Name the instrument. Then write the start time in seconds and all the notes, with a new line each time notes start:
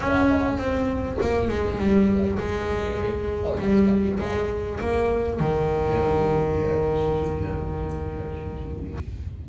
double bass
0.00 C#4
0.58 C4
1.21 A#3
1.48 G#3
1.78 G3
2.38 G#3
3.59 G3
4.19 G#3
4.80 A#3
5.39 D#3